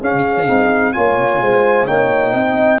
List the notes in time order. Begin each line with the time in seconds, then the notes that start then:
0.00 C#4 G#4 F5
0.47 C4 D#4
0.92 A#3 F4 C#5 G#5
1.40 G#3 C5
1.86 A#3 D#4 C#5 G5
2.34 C4 D#5